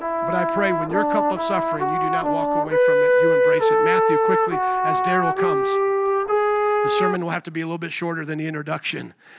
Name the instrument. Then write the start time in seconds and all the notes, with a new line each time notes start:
trombone
0.00 E4
0.92 D4
1.35 E4
1.80 F#4
2.22 D4
2.71 B4
3.59 A4
4.50 F#4
5.36 G4
6.28 G#4